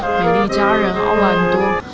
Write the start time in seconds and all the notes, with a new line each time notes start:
0.00 G#3 G#4 C5 F5
0.21 A#3 D5
0.47 C4 G4 D#5
0.91 G#3 G#4 C5
1.14 G3
1.35 F3 G#5
1.58 D5